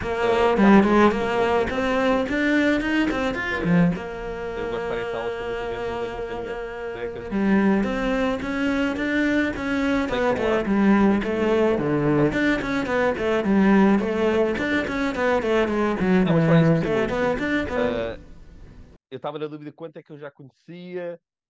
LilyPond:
\new Staff \with { instrumentName = "cello" } { \time 4/4 \tempo 4 = 107 ais4 g8 gis8 ais4 c'4 | d'4 dis'8 c'8 f'8 f8 ais4~ | ais1~ | ais4 g4 c'4 cis'4 |
d'4 cis'4 b8 a8 g4 | a4 d4 d'8 cis'8 b8 a8 | g4 a4 d'8 cis'8 b8 a8 | gis8 fis8 e4 a8 b8 d'8 b8 | }